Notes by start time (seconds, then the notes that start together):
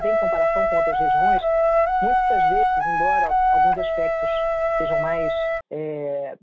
0.00 E5
0.92 F#5
1.41 E5
1.86 F#5
2.80 G#5
3.28 F#5
3.76 E5